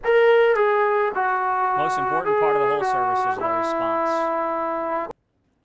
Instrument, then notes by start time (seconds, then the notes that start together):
trombone
0.04 A#4
0.55 G#4
1.14 F#4
2.25 G#4
2.80 F#4
3.40 E4